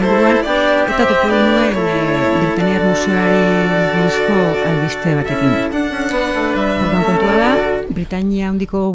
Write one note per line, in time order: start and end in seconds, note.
0.00 0.44 A3
0.00 0.45 E4
0.00 0.43 A4
0.00 0.42 C5
0.42 0.88 B3
0.42 0.87 D4
0.42 1.73 G4
0.42 0.85 D5
0.88 1.29 C4
0.88 1.27 C4
0.88 1.29 E5
1.27 1.70 B3
1.27 1.72 D4
1.27 1.72 D5
1.72 2.58 A3
1.72 2.58 E4
1.72 6.12 A4
1.72 2.57 C#5
2.58 5.26 D3
2.58 5.26 F#4
2.58 5.24 D5
5.24 5.70 C#4
5.24 5.71 E4
5.24 5.67 E5
5.71 7.00 D4
5.71 5.90 D4
5.71 6.55 F#5
5.90 6.10 C#4
6.10 6.31 B3
6.10 6.96 B4
6.34 6.54 A3
6.54 6.97 G3
6.54 7.19 E5
6.96 7.41 A3
6.96 7.43 C#4
6.96 7.82 A4
7.21 7.85 D5
7.41 7.84 D3
7.41 7.85 F#4